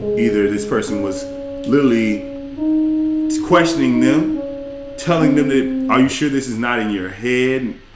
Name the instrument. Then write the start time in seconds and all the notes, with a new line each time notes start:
tuba
0.00 G#3
0.87 C#4
2.57 D#4
3.49 E4
3.90 D#4
4.33 C#4
5.19 C4